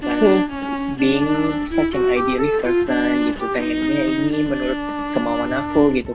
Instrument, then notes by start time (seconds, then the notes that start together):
viola
0.02 D4
0.49 C#4
0.98 D4
1.70 E4
1.92 F#4
2.15 G4
2.38 A4
2.65 F4
2.86 D4
3.39 G4
3.58 D#4
4.32 D4